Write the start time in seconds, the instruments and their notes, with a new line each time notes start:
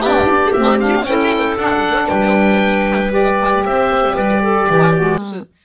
0.00 double bass B3, saxophone D4, clarinet G4, oboe D5
0.52 double bass C4, saxophone C4, oboe E5
0.79 saxophone D4, oboe F5
1.03 double bass C#4, saxophone E4, clarinet A4, oboe G5
1.56 double bass D4, saxophone D4, oboe F#5
2.08 double bass G3, clarinet B4, oboe G5
3.09 saxophone G4, oboe D5
3.65 double bass C4, clarinet C5, oboe E5
4.14 double bass G3, clarinet B4, oboe D5
4.42 clarinet A4
4.69 double bass E3, clarinet G4
4.94 saxophone F#4